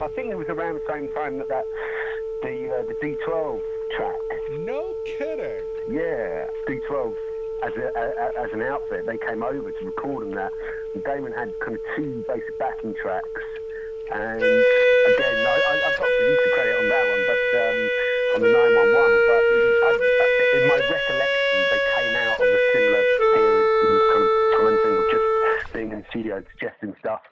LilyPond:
\new Staff \with { instrumentName = "clarinet" } { \time 4/4 \tempo 4 = 75 a'1~ | a'1~ | a'1~ | a'1~ |
a'2 b'4 cis''4 | b'2. ais'4~ | ais'4 b'4 cis''2 | b'4 a'2. | }